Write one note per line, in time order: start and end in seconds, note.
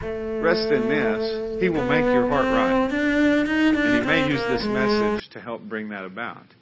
0.01 1.74 A3
1.77 2.33 B3
2.33 2.90 C4
2.90 3.45 D4
3.45 3.74 D#4
3.74 4.03 D4
4.04 4.31 C4
4.31 4.59 A#3
4.62 5.19 G#3